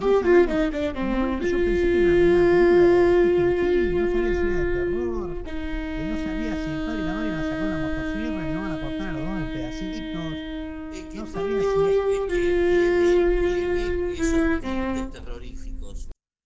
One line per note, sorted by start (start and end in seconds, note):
0.00 0.23 G4
0.23 0.47 F4
0.47 0.71 D#4
0.72 0.94 D4
0.94 1.41 C4
1.41 5.42 F4
5.46 11.34 D#4
11.34 12.28 G4
12.28 14.17 F4
14.17 14.62 E4
14.62 15.09 C4